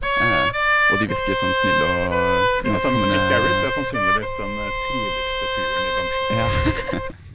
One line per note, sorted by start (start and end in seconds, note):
0.02 0.52 C#5
0.52 1.05 D5
1.08 2.10 C5
2.10 2.62 B4
2.63 3.93 C5
3.93 4.20 D5
4.21 7.10 C5